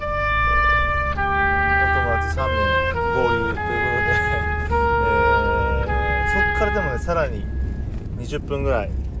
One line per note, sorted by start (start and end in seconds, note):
0.00 1.15 D5
1.15 2.33 G4
2.36 2.94 C5
2.94 3.53 A#4
3.56 4.70 G#4
4.70 5.86 A#4
5.86 7.04 G#4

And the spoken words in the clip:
えー、お友達3名 合流ということでえー、そっからでもねさらに 20分ぐらい